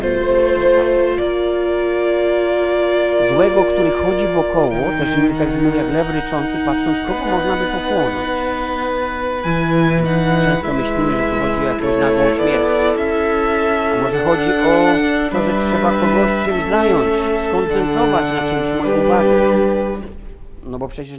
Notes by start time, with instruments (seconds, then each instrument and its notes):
0.00 cello A3, viola F4, violin C5
1.17 cello A#3, violin A#4 D5
4.70 cello D#3, viola D#4, violin G5
5.34 violin F#5
5.89 cello D#4
7.08 cello B3, violin B4
9.42 cello E3, viola E4, violin G#5
10.03 viola D#4, violin F#5
10.61 cello G#3, viola E4, violin E5
11.78 cello A3, violin A4 C#5
12.36 cello B3, violin D5
12.96 cello C#4, violin E5
14.12 cello D4, viola D4, violin F#5
15.30 cello G3, violin B4 E5
16.49 cello A3, viola C#4, violin A4
17.67 cello D3, viola D4, violin F#5
18.83 cello G3, violin G4 B4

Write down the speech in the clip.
o nich, że, że tak. Złego, który chodzi wokoło, też inny tekst mówi jak lew ryczący, patrząc, kogo można by pochłonąć. Zbyt często myślimy, że tu chodzi o jakąś nagłą śmierć. A może chodzi o to, że trzeba kogoś czymś zająć, skoncentrować na czymś moją uwagę. No bo przecież